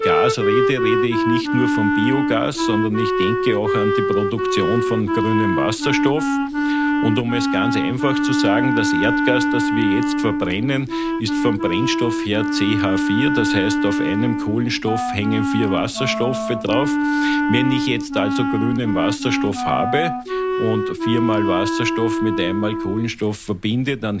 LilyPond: \new Staff \with { instrumentName = "clarinet" } { \time 4/4 \tempo 4 = 83 a'8 g'8 fis'8 e'8 d'4. e'8 | fis'4 g'4 fis'4 e'4 | d'8 cis'8 d'4 cis'4 d'4~ | d'2. e'8 d'8 |
e'4 d'2.~ | d'8 b8 cis'4 a4 d'4~ | d'4 cis'4 d'8 cis'8 b4 | fis'4 e'2. | }